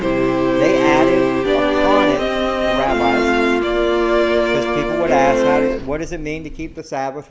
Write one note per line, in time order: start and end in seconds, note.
0.00 1.44 C3
0.00 1.44 E4
0.00 2.86 G4
0.00 1.45 C5
1.44 2.16 B3
1.44 2.16 D4
1.44 2.18 D5
2.16 2.88 C4
2.16 3.60 C4
2.16 2.89 D#5
2.86 3.61 A3
2.86 5.75 F4
2.86 3.61 F5
3.60 5.05 A#3
3.60 5.06 A#3
3.60 5.06 D5
5.06 5.78 A3
5.06 5.78 C4
5.06 5.78 C5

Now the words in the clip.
they added upon it the rabbis because people would ask, "How do? What does it mean to keep the Sabbath?